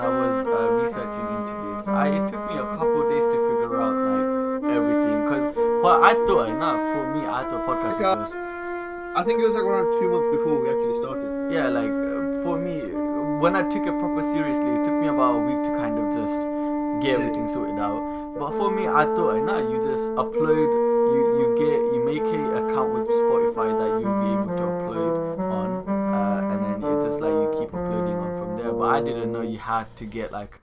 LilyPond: \new Staff \with { instrumentName = "bassoon" } { \time 4/4 \tempo 4 = 65 c'8 ais8 gis4 g8 gis8 ais4 | c'4 d'4 ais4 dis'4 | e'4 f'4 ais2 | cis'2 d'2~ |
d'1 | a2 ais2 | a4 ais8 a8 g8 f8 e8 fis8 | g4 d8 dis8 f4 ais,4 | }